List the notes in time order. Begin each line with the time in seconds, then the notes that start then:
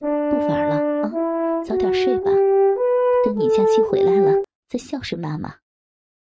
0.02 D4
1.11 E4
1.68 F#4
2.22 G4
2.76 B4
3.36 A4
3.88 G4